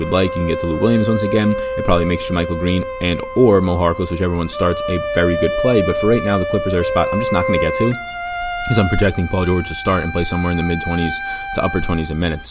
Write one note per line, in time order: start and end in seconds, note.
0.00 4.52 C5
4.52 6.78 D5
6.79 7.91 C5
7.91 9.04 F5
9.08 12.46 G5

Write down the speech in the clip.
would like. You can get to Lou Williams once again. It probably makes JaMychal Green and or Mo Harkless, whichever one starts, a very good play. But for right now, the Clippers are a spot I'm just not going to get to because I'm projecting Paul George to start and play somewhere in the mid 20s to upper 20s in minutes.